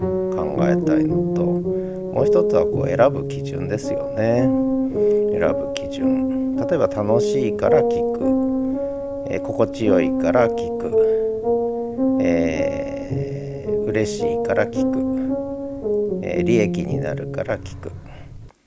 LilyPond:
\new Staff \with { instrumentName = "tuba" } { \time 4/4 \tempo 4 = 110 fis4 f8 dis8 f4 fis4 | gis4 cis2 cis'4 | c'4 gis4 cis'4 c'4 | cis'4 gis4 ais4 c'4 |
cis'2 c'4 ais4 | a4 ais4 c'4 cis'4 | cis4 gis4 ais4 c'4 | cis'4 gis8 fis8 f4 cis4 | }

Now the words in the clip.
考えたいのともう一つはこう選ぶ基準ですよね。選ぶ基準。例えば楽しいから聞く、えー、心地よいから聞く、えー、嬉しいから聞く、えー、利益になるから聞く